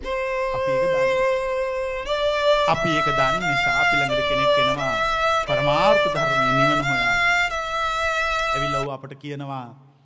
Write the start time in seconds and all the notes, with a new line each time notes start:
0.03 C5
2.05 D5
2.74 E5
3.40 F5
4.08 D5
4.77 E5
5.47 D5
6.15 E5
6.82 F5
7.49 E5